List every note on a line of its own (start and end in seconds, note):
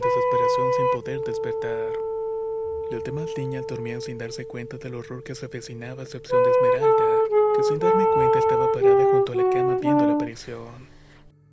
0.00 0.98 B4
0.98 6.28 A4
6.28 6.78 B4
6.78 7.27 A4
7.27 7.78 G#4
7.79 8.78 A4
8.78 9.28 G4
9.31 9.80 F#4
9.80 10.31 D4